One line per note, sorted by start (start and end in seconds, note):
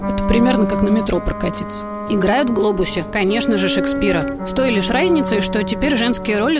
0.00 1.09 G3
1.11 3.26 G#3
3.26 4.35 C#4
4.38 6.54 F#3